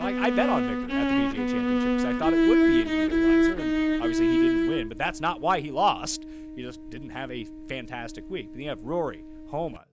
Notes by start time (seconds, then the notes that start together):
0.00 B3
0.89 C#4
1.36 B3
2.22 E4
2.86 D#4
3.11 E4
3.58 D#4
4.01 E4
4.89 D#4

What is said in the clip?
like I bet on Victor at the PGA Championship because I thought it would be an equalizer, and obviously he didn't win. But that's not why he lost. He just didn't have a fantastic week. But then you have Rory, Homa,